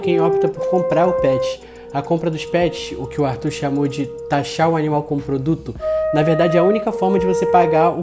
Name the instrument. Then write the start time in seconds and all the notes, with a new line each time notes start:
horn
0.00 G4
0.56 C5
1.59 A#4
5.79 D#5
6.89 A#4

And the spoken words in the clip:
quem opta por comprar o pet. A compra dos pets, o que o Arthur chamou de taxar o animal como produto, na verdade é a única forma de você pagar o